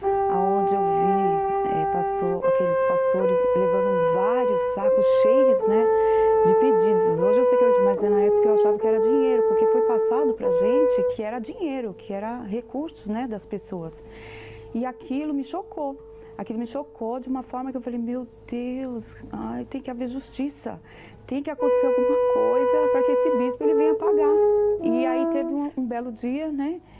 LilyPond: \new Staff \with { instrumentName = "horn" } { \time 4/4 \tempo 4 = 75 g'2. c''4 | b'2 c''4 a'4~ | a'4 b'4 gis'4 a'4~ | a'4 b'4 a'2~ |
a'1~ | a'1~ | a'2. b'4~ | b'4. a'8 gis'4 e'4 | }